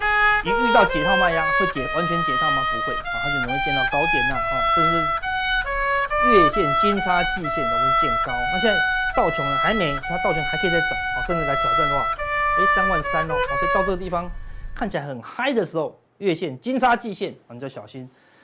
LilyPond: \new Staff \with { instrumentName = "oboe" } { \time 4/4 \tempo 4 = 138 gis'4 ais'4 c''4 cis''4 | dis''2. f''4 | g''4 gis''4 e''2 | fis''4 cis''4 d''4 e''4 |
fis''4 e''2 fis''4~ | fis''4 e''2 fis''4~ | fis''2 e''2 | d''2 cis''8 b'8 cis''4 | }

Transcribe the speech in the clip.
一遇到解套卖压，会解完全解套吗？不会，好，它就容易见到高点呐，哈，这是月线金叉季线容易见高。那现在道琼呢还没，所以它道琼还可以再涨，好，甚至来挑战的话，哎，三万三哦，好，所以到这个地方看起来很嗨的时候，月线金叉季线，你就要小心，